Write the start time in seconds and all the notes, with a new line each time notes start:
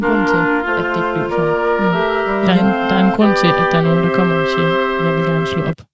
0.01 A#3 D4 F4 A#4
0.62 A3 F4 C5
1.29 A#3 A#4 D5
1.91 A3 G4 E5
2.25 G3
2.53 A3 C4 C5 F5
3.19 B3 G4 D5 G5
3.83 C4 C5 E5